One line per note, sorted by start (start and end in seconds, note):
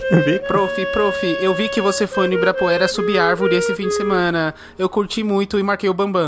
0.00 0.41 C5
0.41 2.09 C#5
2.11 2.31 C5
2.31 2.52 A#4
2.53 2.94 C5
2.94 3.36 G#4
3.37 3.79 A#4
3.80 4.21 G#4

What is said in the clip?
Prof, prof, eu vi que você foi no Ibirapuera subir árvore esse fim de semana. Eu curti muito e marquei o Bambam.